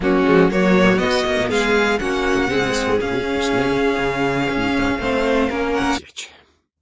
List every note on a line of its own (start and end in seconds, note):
0.00 0.23 F#3
0.00 0.24 A#3
0.00 0.52 C#4
0.00 0.51 F#4
0.24 0.49 F3
0.24 0.49 G#3
0.49 0.99 F#3
0.49 0.97 A#3
0.49 1.49 F#4
0.49 0.97 C#5
0.97 1.97 B3
0.97 1.24 B3
0.97 1.48 D#5
1.25 1.50 A#3
1.49 2.00 G#3
1.49 1.99 G#4
1.49 1.98 F5
1.98 2.49 A#3
1.98 2.49 C#4
1.98 2.50 F#4
1.98 2.98 F#5
2.49 3.01 G#3
2.49 2.99 C4
2.49 5.00 G#4
3.00 3.98 C#4
3.00 5.00 C#4
3.00 5.74 F5
3.98 4.48 C#3
4.50 4.98 C#4
4.98 5.48 A3
4.98 5.50 C4
4.98 5.49 C5
5.49 5.98 A#3
5.49 5.98 C#4
5.49 5.98 A#4
5.74 5.98 F#5